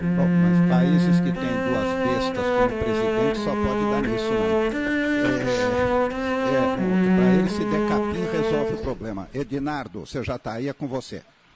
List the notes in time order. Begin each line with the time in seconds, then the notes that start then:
0.00 F3
1.35 C4
2.35 B3
2.69 A3
3.35 G#3
4.06 A3
4.71 D4
5.42 B3
6.11 C4
6.78 F#3
7.48 G#3
8.14 A3